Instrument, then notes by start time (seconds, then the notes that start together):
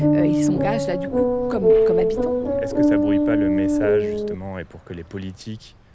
tuba
0.00 D4
0.56 C#4
1.12 B3
1.61 A3
2.16 B3
2.45 C#4
2.74 D4
3.81 G#3